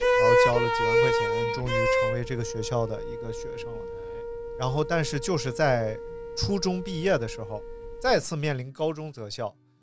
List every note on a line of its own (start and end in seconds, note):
0.00 0.52 B4
0.52 1.60 A#4
1.67 2.19 C5
2.19 8.13 A#4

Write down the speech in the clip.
然后交了几万块钱，终于成为这个学校的一个学生了。哎，然后但是就是在初中毕业的时候，再次面临高中择校。